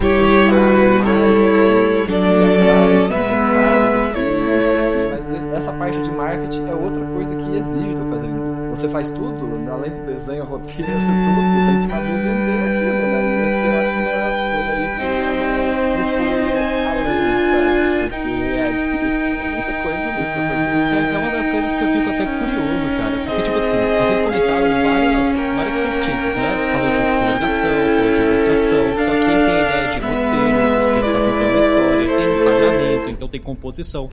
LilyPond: <<
  \new Staff \with { instrumentName = "violin" } { \time 4/4 \tempo 4 = 58 cis''8 b'8 cis''4 d''4 e''4 | cis''4 fis''2.~ | fis''2~ fis''8 a''4 g''8~ | g''1 |
gis''4. g''2~ g''8~ | g''2~ g''8 dis''4 f''8~ | f''8 g''2.~ g''8 | f''4 e''4 d''4 c''4 | }
  \new Staff \with { instrumentName = "violin" } { \time 4/4 g'8 fis'8 e'4 a'4 b'4 | a'1~ | a'2.~ a'8 b'8~ | b'2~ b'8 c''4.~ |
c''8 ais'2.~ ais'8~ | ais'2~ ais'8 gis'4.~ | gis'8 ais'2 a'4.~ | a'4 b'2 a'4 | }
  \new Staff \with { instrumentName = "viola" } { \time 4/4 e'4 a'4 d'8 cis'8 b4 | e'4 d'2.~ | d'1~ | d'2~ d'8 dis'4.~ |
dis'8 f'4 dis'2~ dis'8~ | dis'2.~ dis'8 cis'8~ | cis'4. dis'4 e'4. | d'4 b4 e'2 | }
  \new Staff \with { instrumentName = "cello" } { \time 4/4 g2 fis4 gis4 | a4 d2.~ | d2~ d8 fis4 g8~ | g2~ g8 c'4.~ |
c'8 d'4 dis'2 dis8~ | dis8 dis'4 cis'4 c'4 cis'8~ | cis'8 ais4 c'4 cis'4. | d'4 gis2 a4 | }
>>